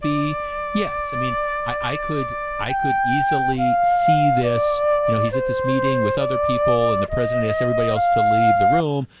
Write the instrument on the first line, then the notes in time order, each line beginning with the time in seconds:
flute
0.01 D5
2.67 G5
3.56 F5
4.42 D5
5.31 C5
6.18 D5
7.07 D#5
7.95 F5